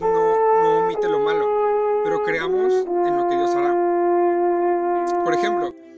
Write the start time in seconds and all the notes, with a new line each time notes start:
0.01 A4
0.94 G#4
2.41 F#4
2.86 F4